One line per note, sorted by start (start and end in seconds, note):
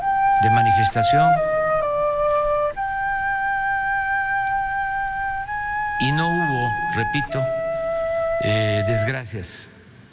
0.00 0.91 G5
0.94 1.36 F5
1.36 1.81 D#5
1.81 2.72 D5
2.75 5.45 G5
5.45 7.27 G#5
7.29 9.08 E5